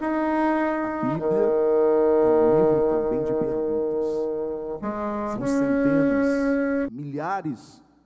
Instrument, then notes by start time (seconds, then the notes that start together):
bassoon
0.00 D#4
1.18 D#3
4.81 G#3
5.38 C#4